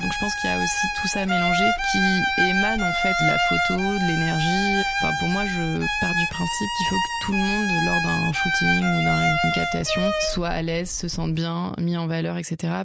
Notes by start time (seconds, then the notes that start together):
0.00 G#5
1.28 F5
1.78 G5
2.78 F5
3.77 G5
5.81 G#5
6.32 A#5
7.31 G#5
8.33 G5
8.81 F5
9.86 D#5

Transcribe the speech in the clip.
Donc, je pense qu'il y a aussi tout ça mélangé qui émane en fait de la photo, de l'énergie. Enfin, pour moi, je pars du principe qu'il faut que tout le monde, lors d'un shooting ou d'une captation, soit à l'aise, se sente bien, mis en valeur, etc.